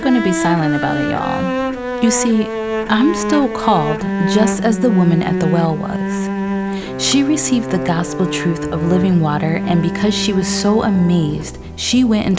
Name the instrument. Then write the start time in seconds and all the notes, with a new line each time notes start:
cello
0.00 E4
0.60 D4
1.18 C4
1.73 B3
2.30 A3
2.87 G#3
3.43 A3
4.00 G3
4.57 F#3
5.68 G3
6.85 C3
7.96 D3
9.11 G3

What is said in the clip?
going to be silent about it, y'all. You see, I'm still called just as the woman at the well was. She received the gospel truth of living water, and because she was so amazed, she went and